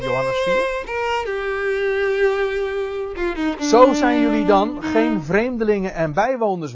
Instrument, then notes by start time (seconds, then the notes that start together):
violin
0.00 C5
0.86 A#4
1.25 G4
3.16 F4
3.35 D#4
3.58 D4
4.81 D#4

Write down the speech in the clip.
Johannes 4? Zo zijn jullie dan geen vreemdelingen en bijwoners